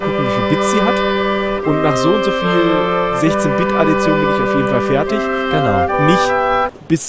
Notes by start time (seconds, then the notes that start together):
0.00 G3 G4 B4 D5
1.62 C4 C5 D#5
2.03 D5
2.41 F3 A4
3.22 G3 G4 B4
5.05 C4 C5 E5
5.50 F5
5.87 B3 D5 G5
6.28 E5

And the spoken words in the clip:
gucken, wie viel Bits sie hat. Und nach so und so viel 16-Bit-Addition bin ich auf jeden Fall fertig. Genau. Nicht bis